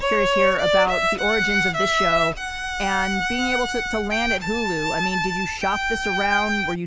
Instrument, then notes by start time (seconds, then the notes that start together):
violin
0.00 C#5
0.58 D5
0.88 E5
1.18 F#5
1.74 E5
2.36 F#5
4.10 G5
4.41 A5
5.60 G5